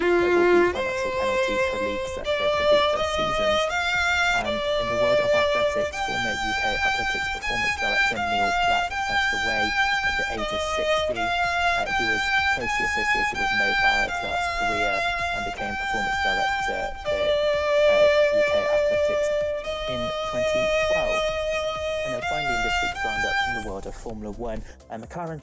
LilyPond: \new Staff \with { instrumentName = "violin" } { \time 4/4 \tempo 4 = 81 f'4 c''2 d''4 | dis''4 f''4 d''2 | g''2 gis''8 g''8 f''4 | g''2 dis''4 f''4 |
g''4 gis''4 g''4 f''4~ | f''4 g''2 d''4~ | d''2~ d''8 dis''4.~ | dis''2 f''4 g''4 | }